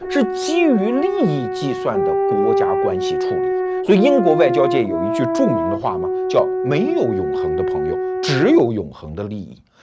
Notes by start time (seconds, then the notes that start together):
0.01 F#4
1.92 G4
2.89 F#4
3.87 F4
4.83 E4
5.80 F#4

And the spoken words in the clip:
是基于利益计算的国家关系处理。所以，英国外交界有一句著名的话嘛，叫“没有永恒的朋友，只有永恒的利益”。